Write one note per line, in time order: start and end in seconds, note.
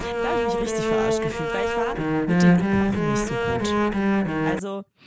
0.00 0.65 A#3
0.65 1.30 A3
1.30 1.96 A#3
1.97 2.27 D#3
2.27 2.60 F3
2.60 2.93 G3
2.95 3.27 G#3
3.27 3.60 A#3
3.60 3.92 G#3
3.93 4.25 G3
4.25 4.58 D#3